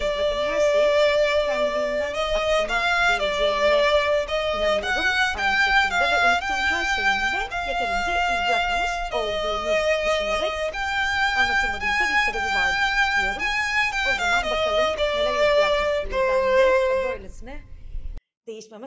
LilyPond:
\new Staff \with { instrumentName = "violin" } { \time 4/4 \tempo 4 = 112 d''1 | dis''4 f''4 d''2 | dis''4 fis''4 g''4 f''4 | g''2 f''2~ |
f''4 dis''2. | g''2 gis''4 g''4~ | g''4 gis''4 g''8 f''8 dis''4 | d''2 c''2 | }